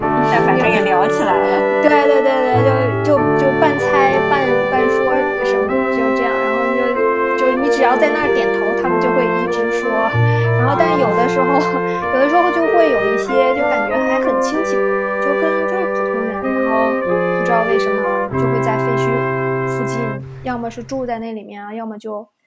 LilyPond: <<
  \new Staff \with { instrumentName = "trumpet" } { \time 4/4 \tempo 4 = 95 d''2 e''2~ | e''4 d''2.~ | d''4 e''2 c''4 | d''2 c''4 d''4~ |
d''4 c''2 d''4 | dis''4 f''4 dis''8 d''4.~ | d''2 dis''4 d''4~ | d''4 c''2. | }
  \new Staff \with { instrumentName = "horn" } { \time 4/4 fis'8 g'8 a'4 b'4 a'4~ | a'8 g'8 fis'4 g'2~ | g'2. f'4~ | f'1 |
ais'4 a'2 ais'4~ | ais'4 c''8 d''8 c''4 b'4~ | b'2 c''2 | b'4 g'2. | }
  \new Staff \with { instrumentName = "trombone" } { \time 4/4 a4 d'2. | cis'4 a4 b8 a8 b8 c'8 | d'8 b8 c'2. | ais8 a8 ais4 a4 ais8 c'8 |
d'8 e'8 f'2. | g'4 f'8 d'8 dis'8 f'8 g'4~ | g'2. gis'4 | g'8 f'8 e'2. | }
  \new Staff \with { instrumentName = "tuba" } { \time 4/4 d8 e8 fis4 g4 a4 | a,4 d4 g8 fis8 g8 a8 | b8 g8 c'2 a4 | ais4 g4 f4 ais4 |
ais,4 f2 ais4 | a8 g8 a8 b8 c'4 g4~ | g2 c'4 f4 | g4 c2. | }
>>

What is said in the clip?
但反正也聊起来了， 对对对对，就就就半猜半半说什么，就这样，然后就就你只要在那儿点头，他们就会一直说。然后，但有的时候，有的时候就会有一些就感觉还很清醒的人，就跟就是普通人，然后不知道为什么就会在废墟附近，要么是住在那里面啊，要么就